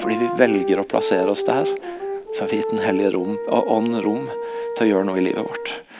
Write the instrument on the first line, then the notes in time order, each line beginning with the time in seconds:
horn
0.00 F4
0.41 G4
0.90 A4
1.34 G4
1.82 F4
1.98 G4
2.25 A4
3.15 A#4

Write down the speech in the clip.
fordi vi velger å plassere oss der, så har vi gitt Den hellige rom, ånd rom til å gjøre noe i livet vårt.